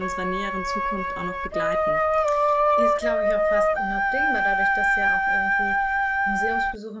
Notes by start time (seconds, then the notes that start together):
0.00 C#5
1.51 D#5
2.24 D5
3.00 D#5
3.74 G5